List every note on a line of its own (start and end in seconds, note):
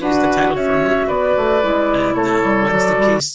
0.00 0.54 D4
0.00 1.62 F#4
0.00 0.54 B4
0.00 0.55 F#5
0.54 1.07 C#4
0.54 1.07 C#5
0.54 1.08 E5
1.07 1.35 B3
1.07 2.14 B4
1.07 2.14 D5
1.36 1.63 A3
1.62 2.14 G#3
1.62 2.68 E4
2.14 2.41 A3
2.14 3.20 A4
2.14 2.67 C#5
2.43 2.70 G3
2.67 2.97 F#3
2.67 3.20 F#4
2.67 3.20 D5
2.97 3.20 G3